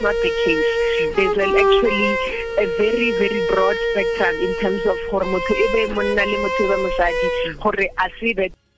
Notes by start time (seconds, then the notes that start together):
0.00 A#4
1.14 G#4
1.40 G4
1.85 C5
2.31 A#4
5.22 C5
5.95 B4
6.17 C5
7.05 B4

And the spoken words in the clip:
not the case. There's an actually a very very broad spectrum in terms of gore motho e be monna le motho e be mosadi gore a se be